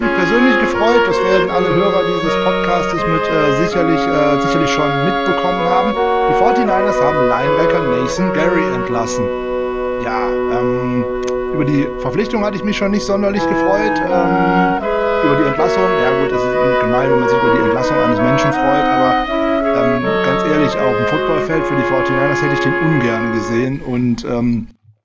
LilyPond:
<<
  \new Staff \with { instrumentName = "flute" } { \time 4/4 \tempo 4 = 81 cis''2. dis''4~ | dis''4 f''2. | fis''4 dis''4 cis''2 | dis''1~ |
dis''2 gis''4 fis''4 | e''2 dis''4 cis''4 | dis''8 e''8 fis''4 e''4 dis''4~ | dis''4 cis''2. | }
  \new Staff \with { instrumentName = "oboe" } { \time 4/4 gis'4 ais'8 c''8 cis''2 | c''4 cis''2.~ | cis''4 b'2 ais'4 | b'1~ |
b'2. ais'4 | b'4 cis''4 b'4 ais'4 | b'8 cis''8 dis''4. cis''4. | c''4 gis'2. | }
  \new Staff \with { instrumentName = "clarinet" } { \time 4/4 f'4. fis'8 gis'4 ais'4 | gis'1 | fis'2 gis'4 fis'4~ | fis'1~ |
fis'2 e'8 dis'8 cis'4 | gis'4 fis'2~ fis'8 e'8 | dis'2 e'8 gis'8 a'4 | gis'8 fis'8 f'2. | }
  \new Staff \with { instrumentName = "bassoon" } { \time 4/4 cis'8 c'8 ais4 f4 fis4 | gis4 cis'2~ cis'8 b8 | ais4 b4 e4 fis4 | b,1~ |
b,2 e4 fis4 | gis4 ais4 b4 ais4 | b4 c'4 cis'4 fis4 | gis4 cis2. | }
>>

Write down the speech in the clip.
mich persönlich gefreut. Das werden alle Hörer dieses Podcastes mit äh, sicherlich äh, sicherlich schon mitbekommen haben. Die 49ers haben Linebacker Nathan Gary entlassen. Ja, ähm, über die Verpflichtung hatte ich mich schon nicht sonderlich gefreut. Ähm, über die Entlassung, ja gut, es ist gemein, wenn man sich über die Entlassung eines Menschen freut, aber ähm, ganz ehrlich, auf dem Footballfeld für die 49ers hätte ich den ungern gesehen und ähm,